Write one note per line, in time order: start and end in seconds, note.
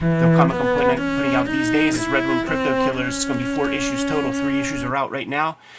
0.00 0.49 E3
0.51 0.97 B3
0.97 1.46 C#4
1.46 1.95 D#4
1.97 2.46 E4
2.46 2.94 C4
2.94 4.90 C#4